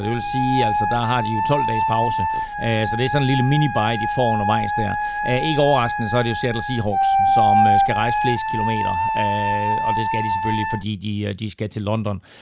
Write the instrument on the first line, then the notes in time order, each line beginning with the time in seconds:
flute
0.00 G#5
1.00 A5
2.45 G#5
6.89 G5
7.87 G#5
8.34 A5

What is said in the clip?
Det vil sige, altså der har de jo 12 dages pause. Uh, så det er sådan en lille mini-bite, I får undervejs der. Uh, ikke overraskende, så er det jo Seattle Seahawks, som uh, skal rejse flest kilometer. Uh, og det skal de selvfølgelig, fordi de, uh, de skal til London.